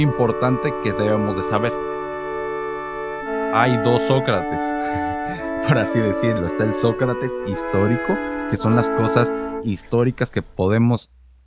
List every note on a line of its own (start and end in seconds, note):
0.00 3.23 D3
0.00 3.21 F#4
0.00 7.50 A4
0.00 3.24 D5
3.21 4.31 A3
3.21 4.28 C#4
3.21 4.28 E5
4.28 5.35 D4
4.28 5.35 F#5
5.35 6.42 C#4
5.35 6.44 E4
5.35 5.89 E5
5.89 6.42 D5
6.42 6.95 D4
6.42 7.50 F#4
6.42 6.97 C#5
6.98 7.52 B3
6.98 8.59 B4
7.50 8.04 E4
7.50 8.57 E4
7.50 8.57 G#4
8.04 8.58 D4
8.57 9.64 A3
8.57 9.65 C#4
8.57 9.64 E4
8.57 9.66 A4